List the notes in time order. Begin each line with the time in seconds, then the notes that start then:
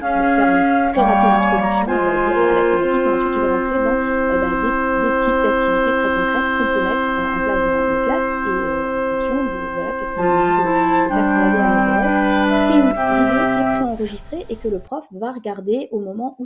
0.00 C#4 G#4 F5
0.92 G3 A#3 C#5 G5
1.37 G#5
1.62 A#5
1.86 G#3 F4 C5 G#5
2.33 A#3
2.78 C4 G5
3.70 E4
10.16 F3 F4 A5
10.62 E4
11.08 G3 D4 G5
11.54 C4
12.01 D4 B4
12.48 E5
12.94 C3 C4 G4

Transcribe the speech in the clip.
faire une très rapide introduction, on va dire, à la thématique. Et ensuite, je vais rentrer dans euh, bah, des, types d'activités très concrètes qu'on peut mettre euh, en place dans nos classes et euh, en fonction de voilà qu'est-ce qu'on a envie de, de, faire travailler à nos élèves. C'est une vidéo qui est préenregistrée et que le prof va regarder au moment où